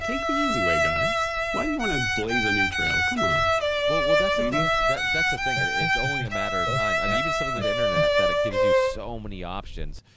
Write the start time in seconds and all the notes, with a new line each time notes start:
0.00 E5
1.79 F#5
2.28 G5
2.71 F#5
3.16 E5
3.60 D5
4.52 E5
4.96 F#5
5.36 G5
6.31 E5
7.61 D5
8.51 C5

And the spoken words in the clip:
Take the easy way, guys. Why do you want to blaze a new trail? Come on. Well, well, that's the thing. That that's the thing. It, it's only a matter of time. I mean, even something with the internet that it gives you so many options.